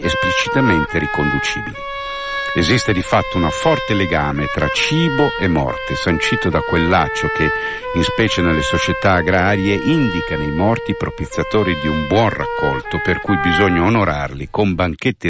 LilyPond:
\new Staff \with { instrumentName = "oboe" } { \time 4/4 \tempo 4 = 138 c''4 ais'4 gis'2 | cis''2. c''4~ | c''2 cis''8 c''8 ais'4~ | ais'4 c''4 a'4 ais'4 |
a'2 b'4 c''4~ | c''4 ais'2.~ | ais'2 c''2~ | c''8 ais'4 gis'4 g'4. | }